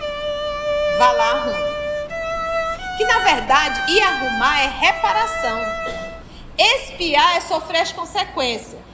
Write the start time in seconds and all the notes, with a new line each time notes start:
0.00 D5
2.10 E5
2.78 F#5
3.47 G5
4.84 E5